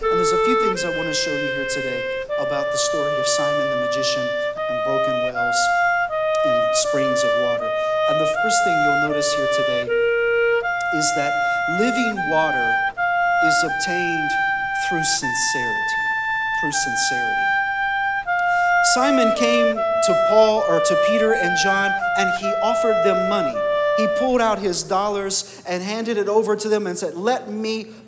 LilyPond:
\new Staff \with { instrumentName = "clarinet" } { \time 4/4 \tempo 4 = 79 a'4 c''2 d''4~ | d''2 dis''4 f''4 | dis''4 d''4 dis''4 f''4 | d''4 ais'4 f''2 |
g''4 f''4 g''2 | a''2 g''2 | f''4 e''8 d''8 e''4 d''4 | g''4 f''8 e''4. d''4 | }